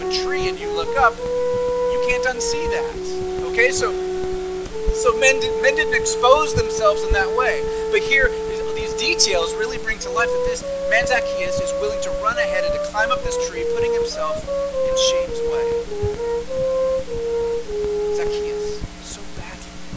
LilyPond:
\new Staff \with { instrumentName = "horn" } { \time 4/4 \tempo 4 = 102 fis'4 gis'8 ais'8 b'2 | ais'4 fis'2. | a'1~ | a'1~ |
a'4 b'4 cis''2~ | cis''4 d''4 cis''8 b'8 ais'4 | dis''8 cis''8 c''4 ais'4 gis'8 ais'8 | c''4 ais'4 gis'2 | }